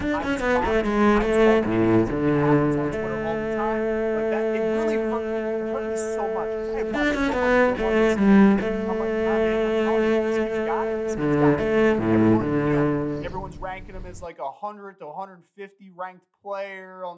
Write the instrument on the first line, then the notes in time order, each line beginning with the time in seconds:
cello
0.00 D4
0.23 C#4
0.39 B3
0.65 A3
0.84 G#3
1.21 A3
1.65 A2
2.10 D3
2.92 A3
6.93 D4
7.14 C#4
7.32 B3
7.78 A3
8.16 G3
8.60 A3
11.17 D3
11.58 A3
11.98 A2
12.40 D3